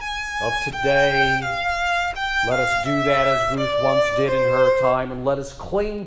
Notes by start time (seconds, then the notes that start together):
0.00 G#5
0.72 G5
1.41 F5
2.15 G5
2.51 F5
2.85 E5
3.57 D5
4.27 C5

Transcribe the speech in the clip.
of today. Let us do that as Ruth once did in her time, and let us cling